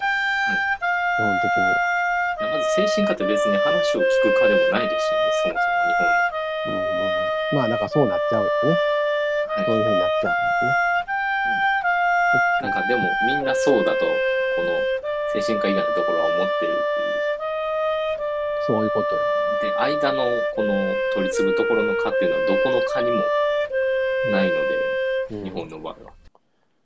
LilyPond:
\new Staff \with { instrumentName = "clarinet" } { \time 4/4 \tempo 4 = 76 g''4 f''2 dis''4 | d''4 c''4 dis''4 f''4 | dis''2 d''2 | dis''4 f''4 g''4 f''4 |
g''4 c''2 d''4~ | d''2 dis''4 d''4~ | d''2 c''4 ais'4 | c''4 d''4 c''2 | }